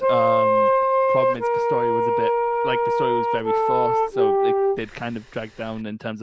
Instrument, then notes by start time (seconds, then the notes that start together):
saxophone
0.00 C5
1.39 A#4
3.41 A4
4.11 G4